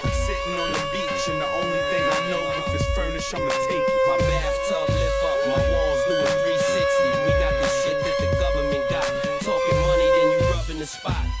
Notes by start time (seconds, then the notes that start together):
0.00 C#5
3.34 C5
4.42 C#5
9.44 C5